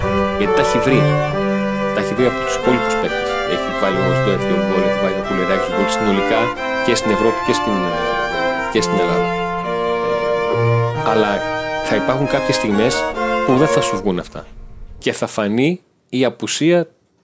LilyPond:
<<
  \new Staff \with { instrumentName = "violin" } { \time 4/4 \tempo 4 = 137 d''1~ | d''4 e''4 f''4 g''8 f''8 | e''2 d''2 | e''4 f''2 g''4 |
a''2 g''2 | f''2 d''2~ | d''4 g''2. | gis''4 fis''4 f''8. dis''16 cis''4 | }
  \new Staff \with { instrumentName = "violin" } { \time 4/4 b'4 a'8 b'8 c''4 b'4~ | b'4 c''2 d''4~ | d''8 c''16 b'16 c''4 b'2 | c''2 b'4 c''4~ |
c''4 d''2 c''8 ais'8 | a'2 ais'2~ | ais'1 | c''4 cis''4 c''4 ais'4 | }
  \new Staff \with { instrumentName = "trombone" } { \time 4/4 g'4 a'4 g'8 fis'8 g'4~ | g'2 a'4 g'4~ | g'1~ | g'4 a'4 g'8 f'8 e'4 |
f'2. e'4 | f'1~ | f'4 dis'2.~ | dis'4 cis'8 dis'8 f'2 | }
  \new Staff \with { instrumentName = "double bass" } { \time 4/4 g4 fis4 d4 g4~ | g4 c'8 b8 a4 b4 | c'4 c4 g2 | c'8 b8 a4 d'4 c'4 |
f'8 e'8 d'8 c'8 ais4 c'4 | f2 ais2 | ais,4 dis4 dis'4 cis'4 | c'4 ais4 a4 ais4 | }
>>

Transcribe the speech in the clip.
γιατί τα έχει βρει. Τα έχει βρει από τους υπόλοιπους παίκτες. Έχει βάλει ο Σντοεφ δύο γκολ, έχει βάλει ο Κουλεράκης δύο γκολ συνολικά και στην Ευρώπη και στην, ε, και στην Ελλάδα. Ε, αλλά θα υπάρχουν κάποιες στιγμές που δεν θα σου βγουν αυτά. Και θα φανεί η απουσία